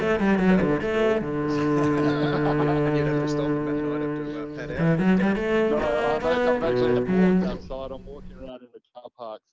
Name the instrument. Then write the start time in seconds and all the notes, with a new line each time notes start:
cello
0.00 A3
0.19 G3
0.38 F#3
0.61 D3
0.81 A3
1.21 D3
4.78 E3
4.98 F#3
5.21 G3
5.35 A3
5.83 A#3
6.20 B3
6.64 B2
7.07 F#3